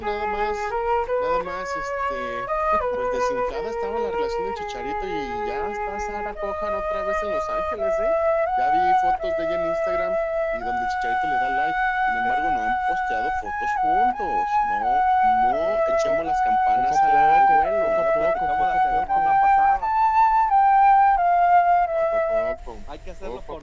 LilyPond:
\new Staff \with { instrumentName = "flute" } { \time 4/4 \tempo 4 = 85 gis'4 ais'8 b'8 cis''4. dis''8 | b'4 ais'4. gis'4.~ | gis'4 dis''2 e''4 | fis''4 e''2 fis''4~ |
fis''2. gis''8 fis''8 | gis''4 fis''4 e''4 fis''4 | g''4 e''4 fis''4 g''4 | a''4 g''4 f''4 e''4 | }